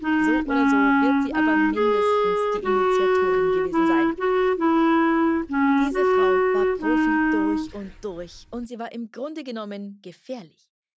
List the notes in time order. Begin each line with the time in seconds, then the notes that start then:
0.00 D#4
0.45 C#4
1.30 D#4
1.73 G#4
2.62 F#4
3.69 E4
4.17 F#4
4.56 E4
5.48 C#4
5.91 F#4
6.78 D#4